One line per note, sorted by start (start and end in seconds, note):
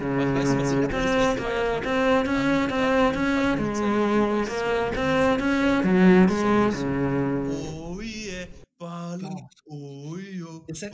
0.00 0.90 C#3
0.92 1.36 C4
1.38 1.83 A#3
1.84 2.25 C4
2.25 2.69 C#4
2.69 3.13 C4
3.13 3.57 C#4
3.57 4.47 G#3
4.47 4.92 A#3
4.95 5.39 C4
5.39 5.83 C#4
5.83 6.28 F#3
6.28 6.73 G#3
6.73 7.63 C#3